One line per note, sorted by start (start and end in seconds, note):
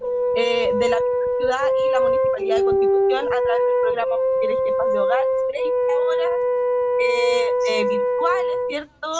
0.00 1.59 B4
1.59 2.37 C5
2.37 3.17 G4
3.17 3.97 B4
3.98 5.56 C5
5.56 8.76 B4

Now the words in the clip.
eh, de la ciudad y la Municipalidad de Constitución a través del programa Mujeres Jefas de Hogar, 30 horas eh, eh, virtuales, ¿cierto?